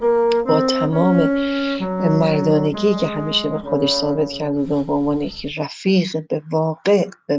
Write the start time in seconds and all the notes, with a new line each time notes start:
0.00 A#3
0.44 C4
0.90 C#4
1.79 F#3
2.72 G#3
3.62 C#3